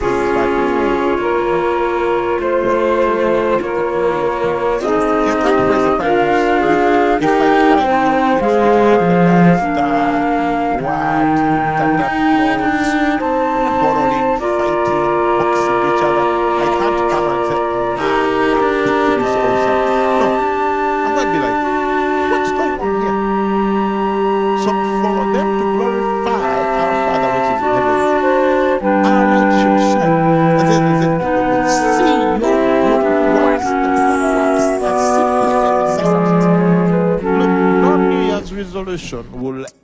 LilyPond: <<
  \new Staff \with { instrumentName = "flute" } { \time 4/4 \tempo 4 = 50 cis''2 c''4 cis''4 | dis''4 f''4 g''4 f''4~ | f''4 g''2 a''4 | ais''1 |
a''2. ais''4~ | ais''2 a''2 | g''2 fis''4 e''4 | fis''8 e''8 d''4. cis''16 b'16 a'4 | }
  \new Staff \with { instrumentName = "saxophone" } { \time 4/4 gis'4 ais'4 c''4 ais'4 | gis'8 g'8 f'4 ais'8 c''4. | ais'2. c''4 | d''2. ais'4 |
dis''4 d''2.~ | d''4. ais'8 e''4 d''8 c''8 | b'2~ b'8 a'8 g'4 | fis'2 gis'4 fis'4 | }
  \new Staff \with { instrumentName = "clarinet" } { \time 4/4 f'1 | dis'4 ais'8 gis'8 g'8 dis'8 gis'4 | d'4 dis'2. | f'2. g'4~ |
g'2 fis'4 g'4~ | g'2. fis'4 | d'4 e'4 dis'4 e'8 d'8 | cis'4 b4 gis4 cis'4 | }
  \new Staff \with { instrumentName = "cello" } { \time 4/4 cis'4 ais4 a4 ais4 | c'4 d'4 dis'8 c'8 gis8 f8 | ais4 dis4 dis'8 d'8 c'4 | ais2. dis'8 d'8 |
c'4 d'2 g4~ | g2 c'4 d'4 | g4 e4 b4 c'8 b8 | ais4 b4 f4 fis4 | }
>>